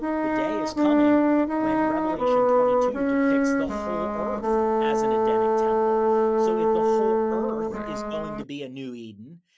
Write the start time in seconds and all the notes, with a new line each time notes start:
0.00 D#4
0.75 D4
1.47 D#4
2.18 B3
2.93 C#4
3.68 G#3
4.41 A3
7.72 G#3